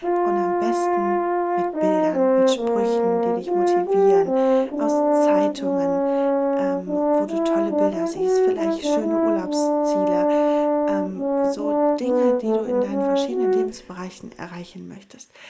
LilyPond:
\new Staff \with { instrumentName = "horn" } { \time 4/4 \tempo 4 = 140 f'1 | dis'4 c'4 ais2 | f'4 g'4 c'4 d'4~ | d'4 cis'2. |
d'4 e'4 d'8 e'8 fis'4 | e'8 d'8 e'4 d'2~ | d'2 cis'4 d'4 | b4 a8 b8 cis'4 fis'4 | }